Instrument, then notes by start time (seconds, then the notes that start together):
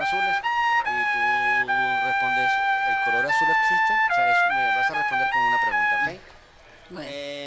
trumpet
0.00 G5
0.43 A#5
0.84 G#5
1.67 G5
3.28 A5
4.09 F5
4.49 G5
4.92 G#5
5.11 G5
5.31 A#5
5.70 G#5